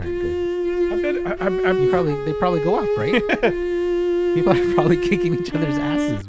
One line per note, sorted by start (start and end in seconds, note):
0.03 1.37 F4
1.37 2.06 F#4
2.07 3.42 G#4
3.42 5.49 F4
5.51 6.20 D4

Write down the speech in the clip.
aren't good. I bet. I, I, I, You probably they probably go up, right? People are probably kicking each other's asses